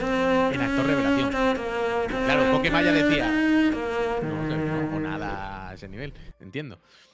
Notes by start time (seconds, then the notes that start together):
0.00 C4
0.54 C#4
1.32 C4
1.55 A#3
2.12 C4
2.69 D4
3.19 D#4
3.72 A#3
4.21 D#3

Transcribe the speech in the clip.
en actor revelación. Además, claro, Coque no decía- nada. No, se ve que no, o nada a ese nivel, entiendo.